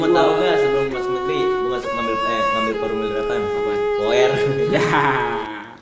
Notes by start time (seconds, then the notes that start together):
0.00 G#4
0.92 F#4
1.83 C#5
2.72 G#4